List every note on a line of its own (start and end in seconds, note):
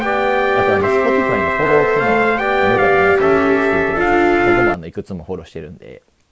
0.00 0.80 B3
0.00 1.59 G4
0.00 0.82 D5
0.00 0.79 G5
0.81 1.60 C4
0.81 2.40 C5
0.81 1.99 E5
1.61 2.00 B3
1.61 2.38 A4
1.99 2.37 A3
1.99 2.38 F5
2.37 3.16 B3
2.37 3.95 G4
2.37 3.19 D5
2.37 2.77 G5
2.77 3.17 F5
3.17 3.96 C#4
3.17 4.74 A4
3.17 3.99 E5
3.95 4.74 D4
3.95 4.74 F4
3.95 4.74 F5